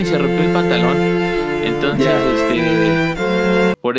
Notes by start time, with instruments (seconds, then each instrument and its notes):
0.00 cello F3, viola F4, violin A4 F5
1.35 cello D3
1.95 cello A3, viola E4, violin C5 E5
2.55 cello E3, violin B4 G5
3.15 cello F#3, viola A3, violin C5 F5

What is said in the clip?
y se rompió el pantalón. Entonces, este. Por